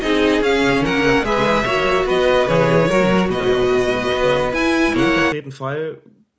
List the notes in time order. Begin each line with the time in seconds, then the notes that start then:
0.00 C4 D#4 G#4 D#5
0.41 C#4 F5
0.83 A#3 A#4 F#5
1.23 G#3 G#4 B4 E5
1.63 A#3 F#4 C#5
2.05 B3 B4 D#5
2.47 E3 G#4 C#5
2.87 F#3 F#4 A#4
3.29 B2 B4 D#5
4.13 B3
4.52 E4 G#5
4.92 A#3 C#5 F#5